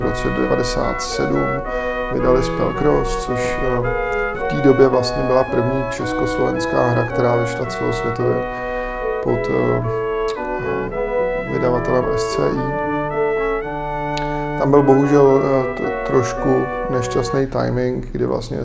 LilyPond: <<
  \new Staff \with { instrumentName = "trumpet" } { \time 4/4 \tempo 4 = 110 dis''4. e''8 fis''8 e''8 dis''4 | cis''2 dis''4 f''4 | fis''4 gis''2 fis''4 | gis''4 fis''4 e''4 dis''4~ |
dis''4 e''4 cis''4 b'4 | e''4. d''8 cis''4 d''4 | e''4 fis''2 b'4 | e''2 d''4 cis''4 | }
  \new Staff \with { instrumentName = "horn" } { \time 4/4 b'2 cis''4 b'4~ | b'4 ais'4 b'2 | cis''4 dis''4 cis''4 b'4~ | b'4 cis''4 ais'4 b'4~ |
b'2 a'4 fis'4 | b'4 a'8 gis'8 a'2~ | a'2. gis'4 | ais'8 b'8 cis''4. b'4 ais'8 | }
  \new Staff \with { instrumentName = "trombone" } { \time 4/4 fis'1 | gis'4 fis'2 gis'4 | fis'2 e'4 fis'4 | e'4 cis'4 fis'2~ |
fis'4 e'2 d'8 cis'8 | b4 e'2 d'4~ | d'8 cis'8 d'2 e'8 fis'8 | g'4 fis'2. | }
  \new Staff \with { instrumentName = "tuba" } { \time 4/4 b,4 b4 ais4 b4 | e4 fis4 b4 ais8 gis8 | ais4 b4 cis'4 dis'4 | e'4 ais4 fis4 b4~ |
b8 a8 gis4 a4 b8 a8 | gis8 fis8 e4 a8 g8 fis8 d8 | a4 d2 d'4 | cis'8 b8 ais4 b4 fis4 | }
>>